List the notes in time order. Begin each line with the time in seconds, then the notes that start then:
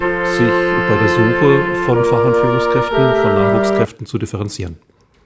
0.00 F3 F4 A4 C5
1.90 A#3 A#4 D5
2.89 A3 G4 E5
3.37 G3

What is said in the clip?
sich bei der Suche von Fach- und Führungskräften, von Nachwuchskräften zu differenzieren.